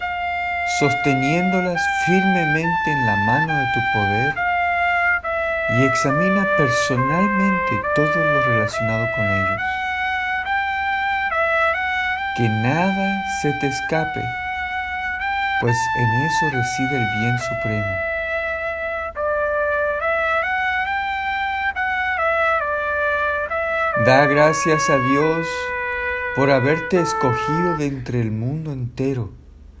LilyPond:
\new Staff \with { instrumentName = "trumpet" } { \time 4/4 \tempo 4 = 69 f''2 g''4 a''4 | g''4 f''4 e''4 d''4 | c''4 d''4 e''4 fis''4 | g''4 e''8 fis''8 g''2 |
fis''4. g''8 a''4 fis''4 | e''2 d''4 e''8 fis''8 | g''4 fis''8 e''8 d''4 e''8 d''8 | cis''4 b'2 a'4 | }